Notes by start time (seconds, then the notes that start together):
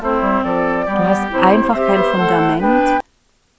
0.00 A3 C4 E4 C5
0.21 G3
0.44 F3 A4 D5
0.85 G3 B3 G4
1.29 C3 E4 C5
1.71 C4 G4 C5 E5
1.95 B3
2.15 A3 A4 F#5
2.58 B3 D4 B4 G5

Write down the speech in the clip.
Du hast einfach kein Fundament,